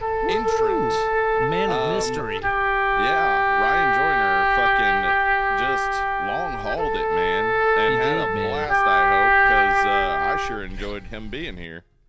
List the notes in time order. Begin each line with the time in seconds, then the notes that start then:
0.00 A4
2.41 G4
6.77 A4
8.67 G4